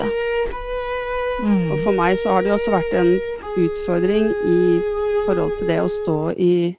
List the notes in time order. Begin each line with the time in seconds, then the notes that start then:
0.00 A#4
0.51 B4
1.47 A#4
3.42 G#4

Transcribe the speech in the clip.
Da. Mm. Og for meg så har det jo også vært en utfordring i forhold til det å stå i